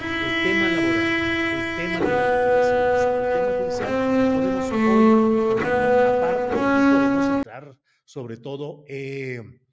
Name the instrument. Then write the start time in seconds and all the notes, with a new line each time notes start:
double bass
0.00 E4
2.03 B3
3.84 C4
4.71 A3
5.63 B3
6.54 C#4